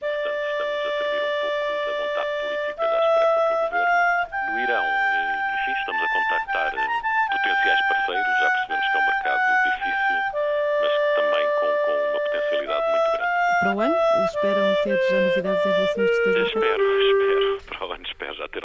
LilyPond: \new Staff \with { instrumentName = "clarinet" } { \time 4/4 \tempo 4 = 109 d''1~ | d''4 e''4.~ e''16 f''4 g''16~ | g''2~ g''8. a''4 g''16~ | g''16 a''16 ais''16 a''8 g''4. fis''4 g''16~ |
g''8. fis''4 g''4 d''4~ d''16~ | d''2. e''4 | f''4 e''4 d''4 c''4 | d''4 ais'4 a'8 g'4. | }